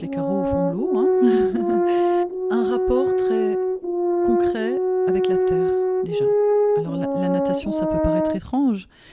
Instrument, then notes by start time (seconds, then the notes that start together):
horn
0.00 C#4
0.77 F#4
1.52 F4
2.29 F#4
3.82 F4
4.56 F#4
6.08 G#4
6.86 C#4
7.62 D#4